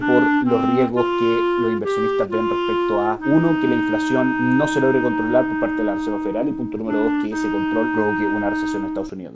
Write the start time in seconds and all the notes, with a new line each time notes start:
0.00 D4
0.44 C4
0.94 F4
1.82 G4
2.28 F4
3.17 D#4
6.85 D4
7.28 D#4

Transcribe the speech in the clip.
por los riesgos que los inversionistas ven respecto a, uno, que la inflación no se logre controlar por parte de la Reserva Federal y punto número dos, que ese control provoque una recesión en Estados Unidos.